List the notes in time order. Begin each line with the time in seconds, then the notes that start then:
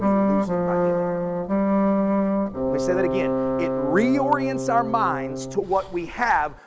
0.00 G3
0.46 F3
1.47 G3
2.53 C3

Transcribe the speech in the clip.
be losing by giving. Let me say that again. It reorients our minds to what we have,